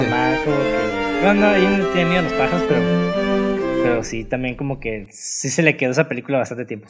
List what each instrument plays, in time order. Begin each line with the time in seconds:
0.00 cello D#4, viola D#4, violin A#4 G5
0.45 cello A3, violin C5 F5
0.88 cello A#3, viola D4, violin A#4
1.12 violin G#4
1.35 cello B3, violin G4 G5
1.77 viola C4, cello C4, violin E5
2.23 cello A3, violin A4
2.68 cello F3, violin D5
3.12 cello G3, viola B3, violin G4
3.59 cello C3, viola E4, violin C5